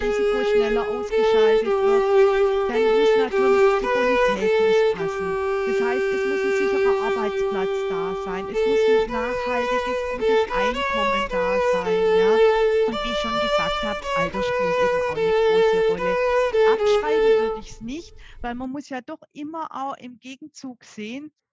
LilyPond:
\new Staff \with { instrumentName = "violin" } { \time 4/4 \tempo 4 = 109 gis'2 a'4 g'4~ | g'4 a'4 g'4 b'4 | a'4 g'2.~ | g'2.~ g'8 a'8~ |
a'8 b'2 a'8 b'8 cis''8~ | cis''8 b'4 a'2 d''8~ | d''4. cis''8 b'4. a'8~ | a'4 b'4 a'8 gis'8 a'4 | }